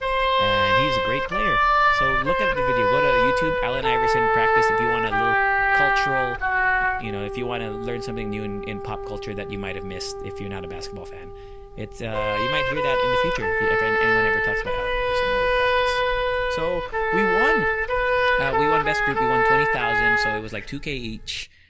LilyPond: \new Staff \with { instrumentName = "oboe" } { \time 4/4 \tempo 4 = 94 c''2 d''4. c''8 | b'2 a'2 | g'2 fis'4 g'4~ | g'1~ |
g'2. c''4 | b'4 a'2 b'4~ | b'2~ b'8 a'4. | b'4 a'8 gis'8 a'4 gis'4 | }